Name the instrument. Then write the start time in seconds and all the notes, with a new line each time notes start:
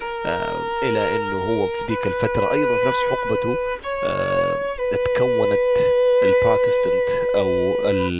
violin
0.00 A#4
1.88 B4
3.83 C#5
4.78 B4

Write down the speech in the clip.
آه، إلى إنه هو في ذيك الفترة أيضا في نفس حقبته آه، تكونت البروتستانت أو